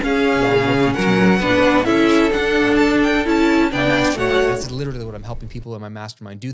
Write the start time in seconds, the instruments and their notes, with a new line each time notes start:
0.00 viola C#4, cello C#4, violin G#4 F5
0.48 cello C#3
0.93 cello F#3, violin A#4 F#5
1.38 cello B3, viola D4, violin B4
1.84 cello C#4, viola E4, violin A4 E5
2.32 viola D4, cello D4, violin F#5
2.75 violin A5
3.03 violin G5
3.25 cello C#4, viola E4, violin A5
3.70 cello B3, viola D4, violin D5 G5
4.14 cello A3, viola F#4, violin C#5 F#5